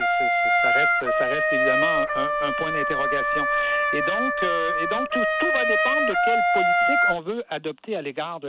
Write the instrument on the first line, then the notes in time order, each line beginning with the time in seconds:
trumpet
0.00 F5
1.05 D#5
2.08 D5
5.10 D#5
6.13 F5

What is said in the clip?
ça reste, évidemment un, point d'interrogation. Et donc, euh, tout, va dépendre de quelle politique on veut adopter à l'égard de